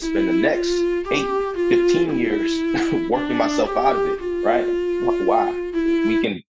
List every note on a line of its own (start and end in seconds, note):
0.02 0.52 E4
0.52 1.04 F4
1.04 1.54 G4
1.54 2.07 F4
2.10 3.12 E4
3.12 3.64 D4
3.66 4.18 G4
4.19 5.73 F4
5.73 6.24 E4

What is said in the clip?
spend the next eight, 15 years working myself out of it, right? Why? We can